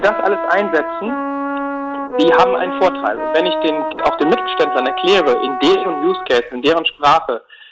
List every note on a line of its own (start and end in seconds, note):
0.00 1.05 E4
1.05 2.10 C#4
2.10 2.62 B3
2.62 3.15 C#4
3.15 3.94 D#4
3.97 4.20 E4
4.20 6.30 F#4